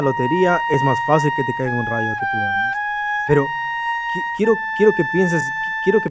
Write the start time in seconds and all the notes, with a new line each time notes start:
0.00 A#5
1.64 G#5
2.19 G5
2.73 G#5
3.28 A#5
4.42 A5